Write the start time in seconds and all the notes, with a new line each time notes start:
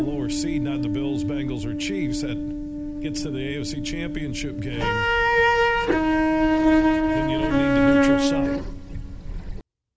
0.00 D4
4.80 A#4
5.92 D#4
7.50 C#4